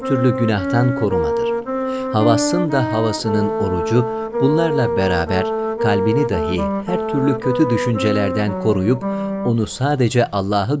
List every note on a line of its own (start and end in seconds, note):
0.00 0.54 C4
0.54 1.07 C#4
1.09 1.62 A#3
1.65 2.17 C4
2.17 2.68 D4
2.68 3.22 D#4
3.23 4.30 A3
4.31 5.25 A#3
5.25 5.76 A3
5.76 6.29 A#3
6.29 6.56 A3
6.56 6.83 G3
6.86 7.39 A3
7.41 7.92 B3
7.92 8.45 C4
8.45 8.99 F#3
9.00 9.53 G3